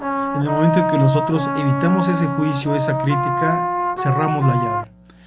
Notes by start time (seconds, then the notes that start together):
0.00 C#4
0.45 D#4
1.34 C#4
2.64 D#4
3.09 F4
3.97 F#4
4.41 F4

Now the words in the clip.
En el momento en que nosotros evitamos ese juicio, esa crítica, cerramos la llave.